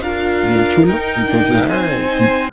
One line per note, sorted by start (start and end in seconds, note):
0.00 0.83 D4
0.00 0.85 F4
0.00 1.68 A#4
0.00 0.85 F5
0.85 1.68 D#4
0.85 1.26 D#4
0.85 1.69 G5
1.26 1.47 D4
1.49 2.49 D#4
1.68 2.49 C4
1.68 2.49 C5
1.68 2.49 G#5